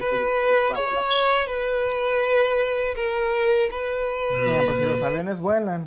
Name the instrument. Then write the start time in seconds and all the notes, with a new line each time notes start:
violin
0.00 B4
0.74 C#5
1.46 B4
2.95 A#4
3.71 B4